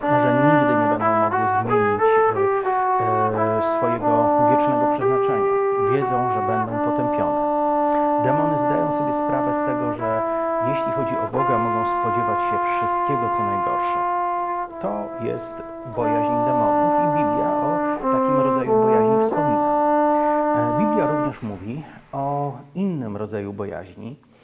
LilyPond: \new Staff \with { instrumentName = "trombone" } { \time 4/4 \tempo 4 = 90 d'4. e'8 fis'8 gis'8 a'8 g'8 | fis'4 e'4 d'4. g'8~ | g'4 fis'4 d'2~ | d'2. e'4~ |
e'4 f'2.~ | f'2 e'2 | d'2. c'4 | a4 d'2. | }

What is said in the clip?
że nigdy nie będą mogły zmienić swojego wiecznego przeznaczenia. Wiedzą, że będą potępione. Demony zdają sobie sprawę z tego, że jeśli chodzi o Boga, mogą spodziewać się wszystkiego, co najgorsze. To jest bojaźń demonów i Biblia o takim rodzaju bojaźni wspomina. E, Biblia również mówi o innym rodzaju bojaźni,